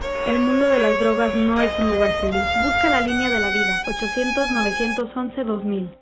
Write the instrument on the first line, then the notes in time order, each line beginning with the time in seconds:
violin
0.01 C#5
1.56 D#5
2.31 F5
3.07 F#5
3.84 G#5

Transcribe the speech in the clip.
El mundo de las drogas no es un lugar feliz. Busca la línea de la vida, 800-911-2000.